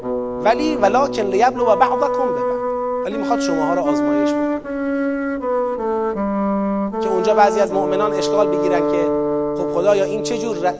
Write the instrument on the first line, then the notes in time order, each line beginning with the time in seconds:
bassoon
0.00 B2
1.54 B3
3.09 C#4
3.83 D4
4.63 C#4
5.40 B3
5.77 A3
6.14 G3
6.91 A3
7.68 D3